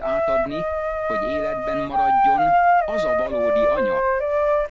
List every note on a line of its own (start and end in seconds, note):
0.00 0.47 E5
0.48 1.89 D#5
1.91 2.37 G5
2.37 2.81 F5
2.81 3.28 D#5
3.30 3.76 D5
3.76 4.20 C5
4.20 4.67 D5